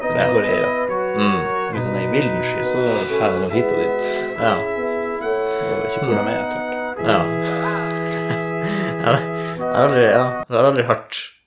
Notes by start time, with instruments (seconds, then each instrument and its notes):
0.00 tuba B3, trombone D#4, horn B4, trumpet D#5
0.45 trombone E4
0.87 tuba F#3, trombone F#4, trumpet C#5
1.30 horn A#4
1.72 tuba B2, trombone D#4, horn F#4, trumpet B4
2.62 tuba B3
3.06 tuba A3, trombone C#4
3.49 tuba G#3, trombone B3, horn E4, trumpet E5
3.92 horn F#4
4.34 tuba C#4, trombone E4, horn G#4
4.76 tuba B3
5.21 tuba A3, horn C#5, trumpet F#5
6.09 tuba B3, trombone D#4, horn B4
6.95 tuba E3, trombone G#4, trumpet E5
9.56 tuba B3, trombone F#4, trumpet D#5